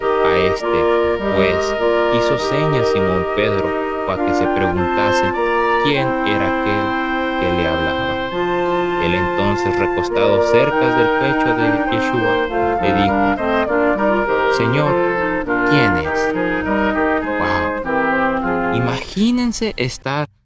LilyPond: <<
  \new Staff \with { instrumentName = "flute" } { \time 4/4 \tempo 4 = 101 dis''4 d''4 dis''4 d''4 | dis''2. f''8 g''8 | a''4 ais''4 g''2~ | g''2 a''2~ |
a''4 d''4 g''2~ | g''4 f''4. dis''8 d''4 | c''2 ais'2 | dis''4 c''4 ais'8 c''8 gis'4 | }
  \new Staff \with { instrumentName = "oboe" } { \time 4/4 ais'1~ | ais'1 | c''4 d''4 c''2~ | c''1~ |
c''4 ais'2. | c''4. a'8 ais'8 c''8 f'8 ais'8~ | ais'4 a'4 f'4 g'8 gis'8 | ais'8 g'8 gis'4 g'4 f'4 | }
  \new Staff \with { instrumentName = "clarinet" } { \time 4/4 g'4 f'4 g'4 f'4 | g'2. f'4~ | f'2 e'2~ | e'2 f'2~ |
f'2 dis'2~ | dis'4 f'8 dis'8 d'8 c'8 d'8 dis'16 f'16 | g'4 f'8 dis'8 d'4 dis'4~ | dis'2 c'2 | }
  \new Staff \with { instrumentName = "bassoon" } { \time 4/4 dis4 ais4 g8 gis8 ais4 | dis2 dis'4 d'4 | c'4 ais4 c'2~ | c'2 f2 |
f'4 ais4 dis4 dis'8 d'8 | c'8 ais8 a8 f8 g8 a8 ais8 g8 | dis8 c8 f4 ais,4 dis8 f8 | g8 dis8 gis4 e4 f4 | }
>>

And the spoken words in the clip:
A este, pues, hizo señas Simón Pedro para que se preguntase quién era aquel que le hablaba. Él entonces, recostado cerca del pecho de Yeshua, le dijo, Señor, ¿quién es? ¡Wow! Imagínense estar